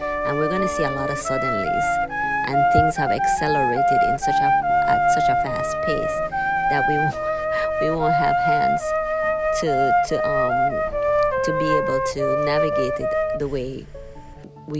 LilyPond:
\new Staff \with { instrumentName = "flute" } { \time 4/4 \tempo 4 = 143 d''2. e''4 | f''4 gis''4 f''4 g''16 f''16 g''8 | gis''4 f''4 g''4 f''4~ | f''4 dis''2 g''4~ |
g''4 dis''2 f''4~ | f''4 dis''2 f''4 | dis''4 f''8 dis''8 d''4 c''4~ | c''4 d''2 dis''4 | }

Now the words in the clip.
and we're going to see a lot of suddenlies, and things have accelerated in such a at such a fast pace that we won't we won't have hands to to um to be able to navigate it the way we